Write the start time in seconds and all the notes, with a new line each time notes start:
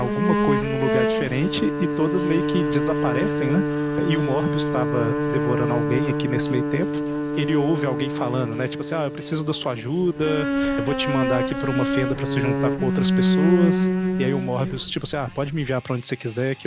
0.00 G#3
0.62 A3
1.28 D3
10.24 C#4
10.87 C4
11.50 C#4
12.15 C#3
12.78 F#3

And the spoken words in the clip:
alguma coisa num lugar diferente, e todas meio que desaparecem, né? E o Morbius estava devorando alguém aqui nesse meio tempo. Ele ouve alguém falando, né? Tipo assim, ah, eu preciso da sua ajuda, eu vou te mandar aqui por uma fenda para se juntar com outras pessoas. E aí o Morbius, tipo assim, ah, pode me enviar para onde você quiser, que